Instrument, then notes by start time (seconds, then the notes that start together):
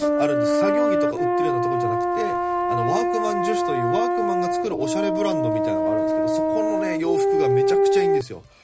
horn
0.00 D4
1.15 F4
4.71 D#4
7.04 G4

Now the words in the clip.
あるんです。作業着とか売ってるようなところじゃなくて、あの、ワークマン女子というワークマンが作るおしゃれブランドみたいなのがあるんですけど、そこのね、洋服がめちゃくちゃいいんですよ。